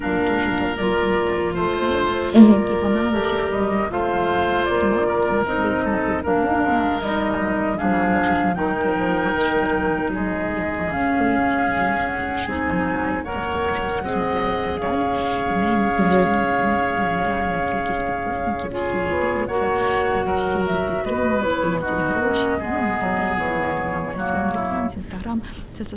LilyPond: <<
  \new Staff \with { instrumentName = "flute" } { \time 4/4 \tempo 4 = 77 f''4 d''4 c''4 d''4~ | d''8 dis''8 f''4 d''4 dis''4 | f''4 dis''4 f''4 g''4~ | g''4 dis''4 f''4. fis''8 |
gis''4 fis''2 f''4~ | f''1 | cis''4 fis''4. e''8 dis''8 cis''8 | dis''2 cis''2 | }
  \new Staff \with { instrumentName = "oboe" } { \time 4/4 ais'2 c''4 ais'4~ | ais'4 c''4. ais'4 a'8 | ais'2 gis'4 ais'4~ | ais'4 gis'2.~ |
gis'4 cis''4 dis''4 cis''4~ | cis''1 | gis'4 cis''4 ais'4 b'4 | fis'4 gis'2 fis'8 e'8 | }
  \new Staff \with { instrumentName = "clarinet" } { \time 4/4 d'4 f'2. | g'4 f'2 dis'4 | d'4 dis'4 d'4 dis'4~ | dis'2 cis'2 |
dis'4 ais'4 gis'2~ | gis'1 | f'4 fis'2~ fis'8 e'8 | dis'8 cis'8 b2 ais4 | }
  \new Staff \with { instrumentName = "bassoon" } { \time 4/4 ais,4 ais4 a4 ais4 | a8 g8 a4 ais4 c'4 | ais8 gis8 g4 f4 dis8 f8 | dis4 gis4 cis'2 |
c'4 ais4 c'4 cis'4~ | cis'1~ | cis'8 b8 ais4 fis4 b4~ | b8 ais8 gis8 fis8 e4 fis4 | }
>>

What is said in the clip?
дуже добре не пам'ятаю її нікнейм, uh і вона на всіх своїх е, стрімах вона сидить напівоголена, вона може знімати 24 на годину, як вона спить, їсть, щось там грає, просто про розмовляє і так далі. І в неї ну просто ну не ну нереальна кількість підписників, всі її дивляться, е, всі її підтримують, донатять гроші, ну і так далі. і так далі. Вона має свій OnlyFans, Instagram, це це